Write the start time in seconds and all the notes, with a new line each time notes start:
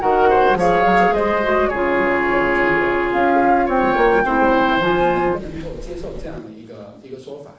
0.00 D#3 F#4 A#4 F#5
0.29 C5
0.55 F3 G#4 C#5 F5
0.85 F#3
1.11 G#3 C5 D#5
1.43 F#4
1.69 C#3 F4 G#4 C#5
3.12 C#4 F5
3.65 C4 C#5 G5
3.96 A#3
4.24 C4 E4 C5
4.81 F3 F4 G#5